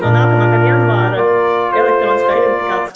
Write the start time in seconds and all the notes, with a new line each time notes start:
0.00 A#2 D4 F4 A#4
1.13 A#3 F4 A#4 D5
1.72 A3 C5
2.30 A#3 D5
2.59 A#4